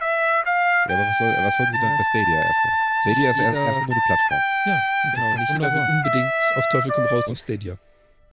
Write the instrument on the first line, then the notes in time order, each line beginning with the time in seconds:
trumpet
0.00 E5
0.45 F5
0.88 G5
1.72 A5
3.54 A#5
3.90 A5
4.30 G5
5.15 A5
5.37 G5
5.61 F#5
6.03 E5
6.88 D5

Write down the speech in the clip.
Ja, aber was, soll, was sollen sie dann Ja. bei Stadia erstmal? Stadia ist jeder- erst- erstmal nur eine Plattform. Ja, genau, nicht jeder will unbedingt auf Teufel komm raus Und? auf Stadia.